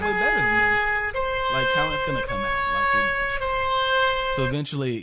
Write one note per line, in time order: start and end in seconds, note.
0.00 1.13 G#4
1.14 2.27 C5
2.27 3.40 C#5
3.40 4.53 C5